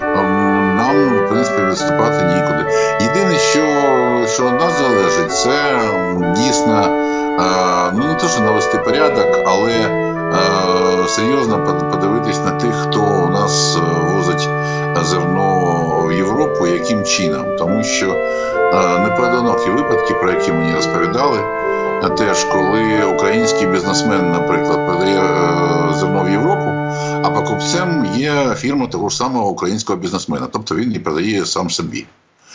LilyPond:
<<
  \new Staff \with { instrumentName = "trumpet" } { \time 4/4 \tempo 4 = 68 d''4. e''8 fis''4 e''4~ | e''4 d''4 e''4 fis''4~ | fis''4 d''4 e''4. d''8 | cis''4 d''2.~ |
d''1 | e''4 f''4 d''4 e''4 | c''4 d''4 e''4 fis''4~ | fis''1 | }
  \new Staff \with { instrumentName = "horn" } { \time 4/4 a'4 b'8 cis''8 d''4 cis''4~ | cis''4 b'4 a'2~ | a'4 b'2 a'8 gis'8 | a'1~ |
a'2 b'8 c''8 d''4~ | d''8 c''4. ais'2 | a'1~ | a'1 | }
  \new Staff \with { instrumentName = "trombone" } { \time 4/4 fis'4 g'4 a'2~ | a'4 fis'8 g'8 fis'8 e'8 d'4~ | d'8 e'8 fis'4 b4 e'4~ | e'4 fis'2.~ |
fis'2 g'2~ | g'4 f'2 g'4 | e'4 d'4. cis'8 d'4~ | d'1 | }
  \new Staff \with { instrumentName = "tuba" } { \time 4/4 d'4 g4 d4 a4~ | a4 b4 cis'4 d'4~ | d'8 cis'8 b8 a8 gis8 fis8 e4 | a4 d2.~ |
d2 g8 a8 b8 g8 | c'8 ais8 a8 f8 ais8 a8 g8 e8 | a8 g8 fis8 d8 a4 d4~ | d1 | }
>>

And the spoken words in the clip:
Ем, нам, в принципі, відступати нікуди. Єдине, що що від нас залежить, це дійсно е, ну не те, що навести порядок, але е, серйозно подивитись на тих, хто у нас е, возить зерно в Європу, яким чином, тому що непоодинокі випадки, про які мені розповідали теж, коли український бізнесмен, наприклад, продає зерно в Європу, а покупцем є фірма того ж самого українського бізнесмена, тобто він її продає сам собі.